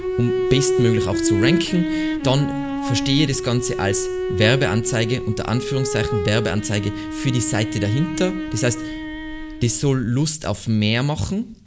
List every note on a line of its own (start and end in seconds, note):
0.00 1.09 F#4
1.10 1.65 E4
1.67 2.19 D#4
2.19 3.28 C#4
3.30 5.48 F#4
5.48 6.56 G#4
6.56 9.83 D#4